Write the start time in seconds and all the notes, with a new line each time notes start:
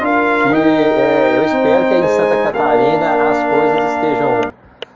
0.00 D4 F4 A#4 F5
0.51 D#4 G5
1.51 C4 C5
2.01 G#3 G#5
2.52 A#3 D4 A#4 F5